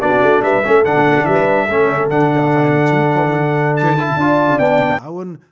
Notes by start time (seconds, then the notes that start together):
0.00 B3 D4 F#4 D5
0.22 A3
0.42 G3 B4 E5
0.63 A3 C#4 A4
0.84 D3 D4 F#5
1.25 G3 B4 E5
1.64 A3 C#4 A4
2.09 D3 D4 F#5
3.76 A5
3.99 E4
4.16 D4 F4 D5
4.58 B3 D4 G5